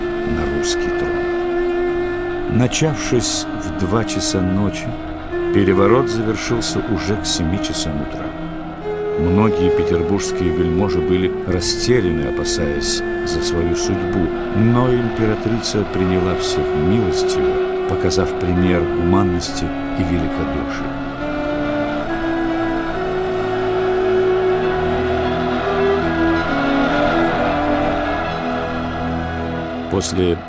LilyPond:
\new Staff \with { instrumentName = "viola" } { \time 4/4 \tempo 4 = 68 f'2. dis'4~ | dis'2 f'4 dis'4~ | dis'2 gis'4. fis'8~ | fis'4 f'2.~ |
f'2 fis'2~ | fis'4 f'4 cis'2 | d'4 e'4 fis'2~ | fis'4 g'8 e'8 cis'8 d'16 e'16 d'4 | }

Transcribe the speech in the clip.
на русский трон. Начавшись в два часа ночи, переворот завершился уже к семи часам утра. Многие петербургские вельможи были растеряны, опасаясь за свою судьбу, но императрица приняла всех милостиво, показав пример гуманности и великодушия. После